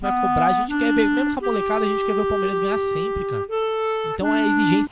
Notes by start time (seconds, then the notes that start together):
0.02 B3
0.68 D4
1.40 G4
3.49 A4
4.20 D4